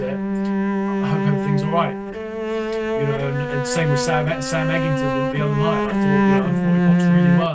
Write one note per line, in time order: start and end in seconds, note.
0.00 2.13 G3
2.13 3.19 A3
3.19 4.27 B3
4.30 5.35 C4
5.35 5.89 G#3
5.91 6.42 G3
6.42 7.46 F3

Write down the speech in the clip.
it. I hope everything's all right. You know, and, and same with Sam Sam Eggington the, the other night. And I thought, you know, I thought he boxed really well,